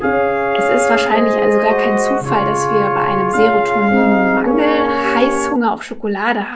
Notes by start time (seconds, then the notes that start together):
0.00 C#4 G#4 C#5 F5
1.10 G#3 C5 D#5
1.69 F#4
2.21 C#3 F4 G#4 C#5
3.33 C#4 F5
3.90 C4 D#4
4.44 A#3 C#4 C#5
5.01 G4